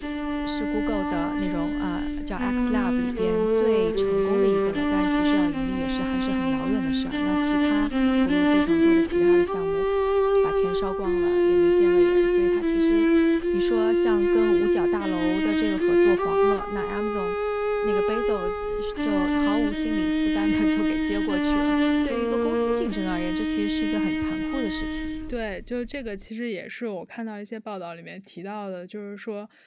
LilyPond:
\new Staff \with { instrumentName = "viola" } { \time 4/4 \tempo 4 = 76 d'2. b4 | a4 g4 d'4 c'4~ | c'4 d'4 c'8 d'8 e'8 f'8 | g'2 f'2 |
e'4 f'2 dis'4 | f'8 g'8 gis'2. | d'4 dis'2 d'4 | ais4 dis'2. | }